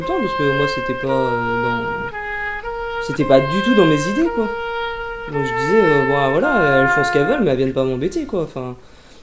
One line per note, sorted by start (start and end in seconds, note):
0.00 1.07 C5
1.07 2.11 A#4
2.11 2.63 G#4
2.63 3.17 A#4
3.19 4.25 C5
4.25 5.32 A#4
5.32 6.39 A4
6.40 7.48 F4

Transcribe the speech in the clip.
le temps parce que moi, c'était pas dans. C'était pas du tout dans mes idées, quoi. Moi, je disais, bon, voilà, elles font ce qu'elles veulent, mais elles viennent pas m'embêter, quoi. Enfin,